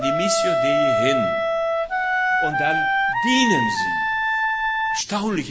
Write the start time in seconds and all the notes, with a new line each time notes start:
0.00 E5
1.88 F#5
2.51 G5
3.13 A#5
3.75 A5